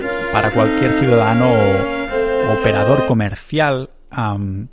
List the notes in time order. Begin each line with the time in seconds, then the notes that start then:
0.00 C#4 F4 A#4 F5
0.53 C4 D#4 A4
1.04 A#3 C#4 A#4
2.08 A3 C4 C5
2.61 D#5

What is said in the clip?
para cualquier ciudadano o, operador comercial